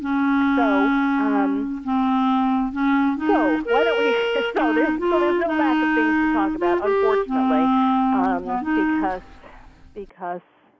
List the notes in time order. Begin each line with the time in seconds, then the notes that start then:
0.00 C#4
1.83 C4
2.72 C#4
3.16 D#4
3.65 A#4
4.54 D#4
4.98 F4
5.45 D#4
6.58 F4
6.81 G4
7.26 C4
8.43 B3
8.61 D#4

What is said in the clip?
So, um, so why don't we? So there's so there's no lack of things to talk about, unfortunately, um, because because